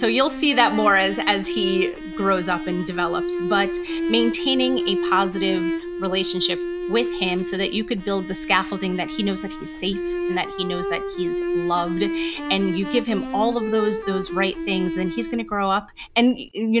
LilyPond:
\new Staff \with { instrumentName = "viola" } { \time 4/4 \tempo 4 = 124 f'8 c'8 d'4 dis'4 f'4 | dis'2 f'2 | e'4 f'2 e'4 | f'1~ |
f'8 dis'2.~ dis'8~ | dis'8 f'4 g'4. f'4~ | f'16 d'16 e'4 d'8 e'8 d'8 c'4 | a'4 g'8 f'8 e'2 | }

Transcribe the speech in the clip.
so you'll see that more as as he grows up and develops, but maintaining a positive relationship with him so that you could build the scaffolding that he knows that he's safe and that he knows that he's loved. And you give him all of those those right things then he's going to grow up. And you